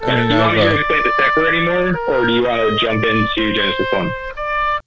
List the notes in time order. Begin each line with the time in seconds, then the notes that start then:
0.00 A4
0.48 D5
1.93 A#4
2.42 D#5
2.89 D5
3.36 C5
4.35 D5